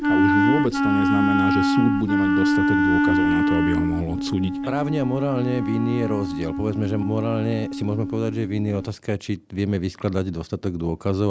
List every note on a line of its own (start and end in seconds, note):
0.00 0.67 D4
0.71 2.04 C#4
2.05 4.02 D4
4.02 8.85 C#4